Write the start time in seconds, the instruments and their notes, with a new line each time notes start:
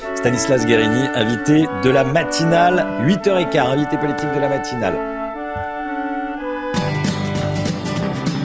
0.00 bassoon C#4, clarinet F#4, oboe A4, flute E5
0.30 clarinet E4
0.55 clarinet D4, bassoon D4, flute F#5
1.35 bassoon C#4
1.59 bassoon B3, clarinet C#4, oboe C#5
1.89 bassoon A#3
2.15 bassoon B3, clarinet D4, oboe F#4, flute D5
2.42 bassoon A3
2.67 bassoon G3, oboe B4, flute E5
3.20 bassoon A3, clarinet C#4, oboe A4
3.72 bassoon D3, clarinet D4, flute F#5
4.79 bassoon A3, clarinet C#4, flute E5
5.33 bassoon D4, clarinet D4, flute F#5
5.84 bassoon C#4
6.36 bassoon B3, oboe B4, flute G#5